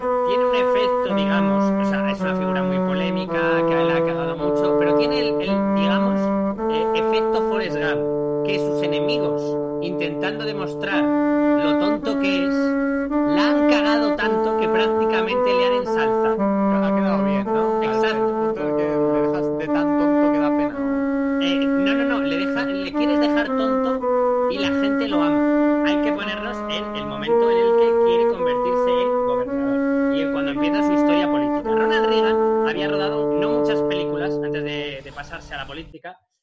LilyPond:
\new Staff \with { instrumentName = "bassoon" } { \time 4/4 \tempo 4 = 55 b4 g4 fis4 e4 | d4 g4 a4 d4~ | d2 d'4 cis'4 | d'4 a4 b8 a8 g4 |
a4 d4 d'4 cis'4~ | cis'4 d'8 c'8 b8 cis'8 d'4 | gis4 ais4 b4 cis'4 | d'4 a4 d2 | }